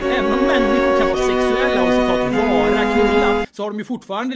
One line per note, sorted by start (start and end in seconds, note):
0.00 1.16 A#3
0.00 1.15 C#4
0.00 2.32 F#4
0.00 1.13 C#5
1.13 3.45 B3
1.13 2.30 B3
1.13 2.29 D#5
2.30 3.45 G#3
2.30 3.45 G#4
2.30 3.45 F5